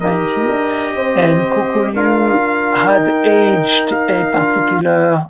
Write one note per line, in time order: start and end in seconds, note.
0.00 0.48 D#4
0.00 1.95 G4
0.00 0.94 A#4
0.00 1.93 D#5
0.48 0.96 D4
0.95 1.93 C4
0.95 1.92 C5
1.94 2.90 D4
1.94 2.89 F4
1.94 4.81 A#4
1.94 2.92 F5
2.89 4.34 D#4
2.89 4.32 D#4
2.89 3.89 G5
3.90 4.81 F5
4.32 4.80 D4
4.32 4.81 F4